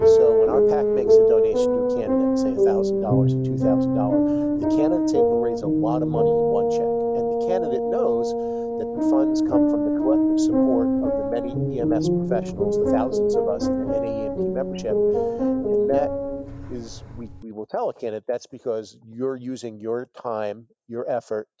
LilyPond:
\new Staff \with { instrumentName = "tuba" } { \time 4/4 \tempo 4 = 117 a4 gis4 a4 b4 | c'4 g4 c4 c'4 | d'4 dis'4 ais4 dis4 | ais1~ |
ais4. dis'4 d'4 dis'8~ | dis'8 c'4 cis'4 cis8 dis8 f8 | fis8 gis8 c'8 gis8 ais8 c'8 cis'4 | fis4 gis8 ais8 c'8 gis8 cis'4 | }